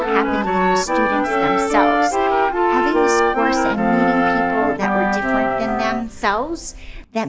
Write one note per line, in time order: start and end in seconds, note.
0.00 0.25 A3
0.00 0.42 C#4
0.00 0.21 A4
0.00 0.23 F#5
0.23 0.45 G#3
0.23 0.44 B4
0.23 0.43 G#5
0.42 0.85 F#3
0.42 0.84 F#4
0.42 0.86 C#5
0.42 0.84 A5
0.85 1.26 B3
0.85 1.07 E4
0.85 1.23 D5
0.85 1.70 G5
1.07 1.26 D4
1.23 1.69 C#4
1.23 2.09 A4
1.23 1.64 E5
1.68 2.10 D4
1.68 2.10 D5
1.68 2.11 F5
2.10 2.49 E4
2.10 2.51 G4
2.10 2.29 C5
2.10 2.52 G5
2.29 2.50 A#4
2.49 2.90 F4
2.49 3.35 F4
2.49 2.95 A4
2.49 2.93 A5
2.92 3.33 A#3
2.92 3.36 D5
2.92 3.73 G5
3.33 3.74 C4
3.33 3.75 E4
3.33 3.55 C5
3.55 3.75 A#4
3.73 4.58 F3
3.73 4.78 C4
3.73 4.79 A4
3.73 4.77 F5
4.58 4.77 D3
4.77 5.19 G3
4.77 5.19 B3
4.77 6.03 G4
4.77 5.20 D5
5.20 6.03 C3
5.20 5.61 C4
5.20 6.04 E5
5.62 6.03 B3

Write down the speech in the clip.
happening in the students themselves. Having this course and meeting people that were different than themselves, that